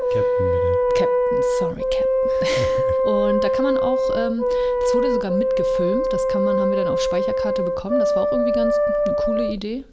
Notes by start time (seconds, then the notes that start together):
0.00 B4
1.78 C5
4.38 B4
5.27 C5
7.87 D5